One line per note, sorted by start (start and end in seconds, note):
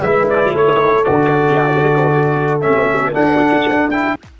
0.00 0.53 G#3
0.00 1.04 E4
0.00 0.52 B4
0.00 0.28 E5
0.29 0.55 D5
0.52 1.05 A3
0.52 4.16 A4
0.52 1.03 C#5
1.03 2.63 D3
1.03 2.61 F#4
1.03 2.60 D5
2.60 3.16 A3
2.60 3.13 C#4
2.60 3.13 E5
3.13 3.91 D4
3.13 4.16 D4
3.13 3.90 F#5
3.90 4.16 E4
3.90 4.16 G5